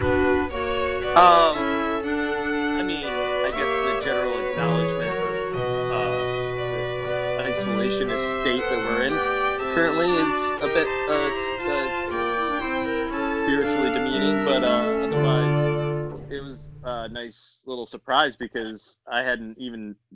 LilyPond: <<
  \new Staff \with { instrumentName = "violin" } { \time 4/4 \tempo 4 = 119 b'4 cis''4 d''4 e''4 | fis''2 d''4 e''4 | d''8 cis''2~ cis''8 dis''4~ | dis''4 d''2. |
e''4 fis''4 g''4 a''4~ | a''4 g''8 a''8 ais''4 a''4 | g''2 a''4 f''4 | e''2 d''2 | }
  \new Staff \with { instrumentName = "viola" } { \time 4/4 fis'4 cis''4. b'8 a'4~ | a'2 b'4 cis''4 | b'2 ais'4 b'4~ | b'1 |
c''2 d''4 e''4 | d''4 ais'8 c''8 cis''8 c''4. | d''4 c''8 ais'8 a'2 | ais'4 a'2. | }
  \new Staff \with { instrumentName = "clarinet" } { \time 4/4 d'4 fis'2 e'4 | d'2 fis'4 g'4 | fis'4 gis'4 fis'2~ | fis'2. g'4~ |
g'4 a'4 g'2 | fis'4 g'2 f'4~ | f'8 e'16 d'16 e'2 d'4~ | d'4. cis'8 f'2 | }
  \new Staff \with { instrumentName = "double bass" } { \time 4/4 b4 ais4 b4 cis'4 | d'2 b4 ais4 | b4 e4 fis4 b,4~ | b,2 b4 g4 |
c'4 b8 a8 b4 c'4 | d'4 dis'4 e'4 f'4 | ais4 c'4 cis'4 d'4 | g4 a4 d2 | }
>>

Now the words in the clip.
Um, I mean, I guess the general acknowledgement of uh, the isolationist state that we're in currently is a bit uh, uh, spiritually demeaning, but uh, otherwise, it was a nice little surprise because I hadn't even